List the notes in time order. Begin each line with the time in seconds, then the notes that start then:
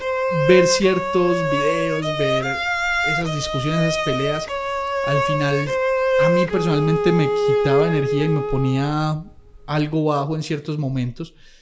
0.00 C5
0.81 C#5
2.02 D#5
2.42 F5
3.25 D#5
4.47 C#5
5.66 C5
6.49 G#4